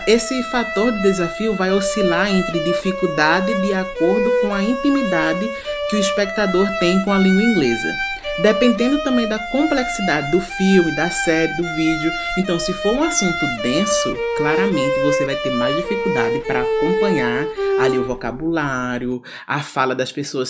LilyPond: \new Staff \with { instrumentName = "violin" } { \time 4/4 \tempo 4 = 106 e''2. d''4 | e''8 d''8 cis''2 b'4 | cis''2 d''4 e''4~ | e''8 fis''4 g''4 d''4 dis''8~ |
dis''8 f''2 g''4.~ | g''8 f''4. dis''4 f''4 | d''4 ais'4 c''4 d''4 | ais'4 a'2 g'4 | }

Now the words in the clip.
Esse fator de desafio vai oscilar entre dificuldade de acordo com a intimidade que o espectador tem com a língua inglesa. Dependendo também da complexidade do filme, da série, do vídeo. Então, se for um assunto denso, claramente você vai ter mais dificuldade para acompanhar ali o vocabulário, a fala das pessoas.